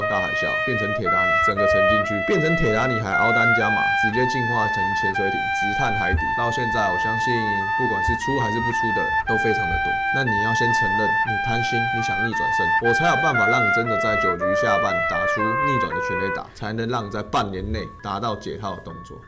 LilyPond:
\new Staff \with { instrumentName = "trumpet" } { \time 4/4 \tempo 4 = 117 dis''2 e''4 dis''4 | e''2 f''4 g''4 | a''2 g''2 | a''1 |
ais''4 a''4 g''2 | a''2 g''2 | a''4 g''4 f''4 e''4 | d''4 e''8 d''8 c''4 b'4 | }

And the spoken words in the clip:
大海啸变成铁达尼，整个沉进去，变成铁达尼还凹单加码，直接进化成潜水艇，直探海底。到现在，我相信不管是出还是不出的都非常的多。那你要先承认你贪心，你想逆转胜，我才有办法让你真的在九局下半打出逆转的全垒打，才能让你在半年内达到解套的动作。